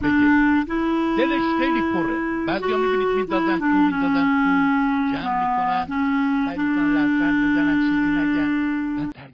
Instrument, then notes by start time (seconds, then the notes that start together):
clarinet
0.01 D4
0.66 E4
2.59 F#4
3.27 E4
3.59 D4
3.90 C#4
5.21 B3
5.87 C#4
6.55 D4